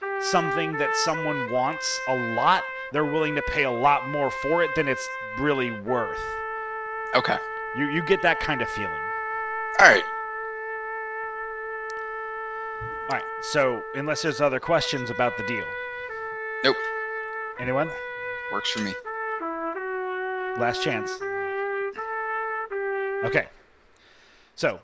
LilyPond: \new Staff \with { instrumentName = "trumpet" } { \time 4/4 \tempo 4 = 82 g'4 a'8 b'8 c''2 | b'4 c''2. | a'1~ | a'1~ |
a'1 | b'2 a'2 | b'2 a'8 e'8 fis'4~ | fis'4 g'4 a'4 g'4 | }